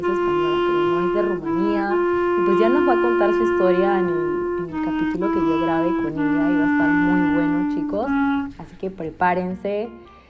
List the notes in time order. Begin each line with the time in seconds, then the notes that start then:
0.00 F4
1.41 E4
1.86 F4
4.68 D#4
5.18 E4
6.13 D4
8.00 C#4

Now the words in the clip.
es española, pero no es de Rumanía. Y pues ya nos va a contar su historia en el, en el capítulo que yo grabé con ella y va a estar muy bueno chicos. Así que prepárense.